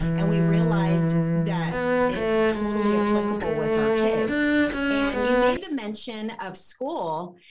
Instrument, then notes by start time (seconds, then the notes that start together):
cello
0.00 E3
1.71 B3
2.15 A3
2.54 G#3
3.43 A3
4.28 D4
4.72 C#4
5.12 B3